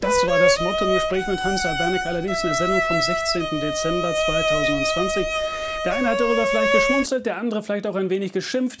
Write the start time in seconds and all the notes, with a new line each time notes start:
0.03 B4
0.28 C#5
0.56 D#5
1.14 F#5
2.27 E5
3.39 D#5
5.91 C#5